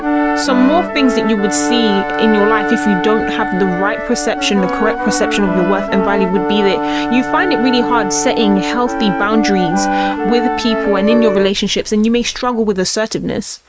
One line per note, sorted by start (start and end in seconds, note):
0.00 0.44 D4
0.00 0.89 D4
0.00 0.45 A4
0.00 0.44 F#5
0.45 0.90 G3
0.45 0.87 B4
0.45 1.36 E5
0.87 1.34 A3
0.87 1.34 C#4
0.87 4.51 A4
1.34 3.65 D3
1.34 4.53 D4
1.34 3.87 F#5
3.67 4.33 D4
3.87 4.09 E5
4.10 5.42 F#5
4.35 4.53 C#4
4.53 4.75 B3
4.53 4.97 C#4
4.53 4.97 C#5
4.77 4.97 A#3
4.97 5.17 B3
4.97 5.83 D4
4.97 5.41 F#4
5.17 5.39 A3
5.43 5.88 G3
5.43 5.87 B4
5.43 6.32 E5
5.83 6.32 A3
5.83 6.27 C#4
5.83 9.73 A4
6.30 8.37 D3
6.30 8.83 D4
6.30 8.84 F#5
8.37 8.81 D4
8.83 9.28 C#4
8.83 9.27 E4
8.83 9.28 G5
9.28 9.71 D4
9.28 10.62 D4
9.28 9.70 F#5
9.70 10.14 G3
9.70 10.17 B4
9.70 10.14 G5
10.14 11.03 A3
10.14 11.50 A4
10.14 10.61 F#5
10.62 11.06 C#4
10.62 10.83 E5
10.83 11.49 D5
11.05 11.49 D3
11.05 11.50 F#4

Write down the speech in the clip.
some more things that you would see in your life if you don't have the right perception, the correct perception of your worth and value would be that you find it really hard setting healthy boundaries with people and in your relationships, and you may struggle with assertiveness.